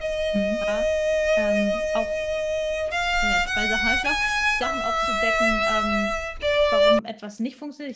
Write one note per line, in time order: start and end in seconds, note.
0.00 2.91 D#5
2.91 3.46 F5
3.46 4.04 F#5
4.04 4.61 G#5
4.61 6.36 E5
6.42 6.99 D5